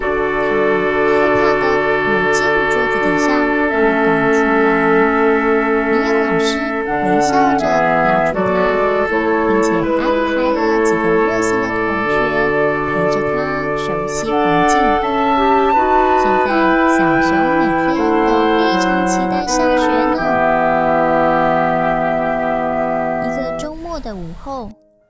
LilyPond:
<<
  \new Staff \with { instrumentName = "flute" } { \time 4/4 \tempo 4 = 81 d''1~ | d''4 e''2.~ | e''4~ e''16 fis''4 e''4 d''8.~ | d''16 cis''4 b'4 cis''4. d''16~ |
d''2.~ d''16 fis''8.~ | fis''16 a''2 g''4.~ g''16~ | g''16 fis''2. e''8.~ | e''1 | }
  \new Staff \with { instrumentName = "oboe" } { \time 4/4 a'1~ | a'1~ | a'2~ a'16 gis'4 a'8.~ | a'4~ a'16 b'4 a'4.~ a'16~ |
a'2.~ a'16 d''8.~ | d''16 e''4 b'2~ b'8.~ | b'16 c''2 b'8 a'8 g'8.~ | g'1 | }
  \new Staff \with { instrumentName = "clarinet" } { \time 4/4 fis'1~ | fis'4 cis'2.~ | cis'4~ cis'16 d'8 cis'8 b4 fis'8.~ | fis'16 e'2.~ e'8.~ |
e'16 fis'2. a'8.~ | a'8. g'8 fis'4 e'4.~ e'16~ | e'2~ e'16 dis'4 b8.~ | b1 | }
  \new Staff \with { instrumentName = "bassoon" } { \time 4/4 d1 | d'4 a2.~ | a4~ a16 d4 e4 fis8 gis16~ | gis16 a4 gis4 a4 a,8.~ |
a,16 d2. d'8.~ | d'16 cis'4 dis'4 e'4 e8.~ | e16 a4 fis4 b4 e8.~ | e1 | }
>>